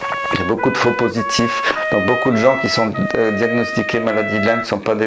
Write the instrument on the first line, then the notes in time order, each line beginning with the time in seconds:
trumpet
0.00 C#5
0.57 B4
1.16 C#5
1.74 D#5
2.31 E5
2.93 D#5
4.07 E5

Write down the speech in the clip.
Il y a beaucoup de faux positifs. Donc beaucoup de gens qui sont euh, diagnostiqués maladie de Lyme ne sont pas des